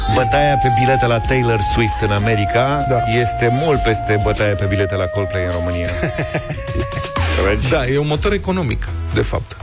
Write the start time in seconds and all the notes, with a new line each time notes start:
0.00 G5
1.11 G#5
2.21 F5
4.36 D#5
6.54 C#5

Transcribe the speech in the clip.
Bătaia pe bilete la Taylor Swift în America da. Este mult peste bătaia pe bilete la Coldplay în România. Da, e un motor economic, de fapt.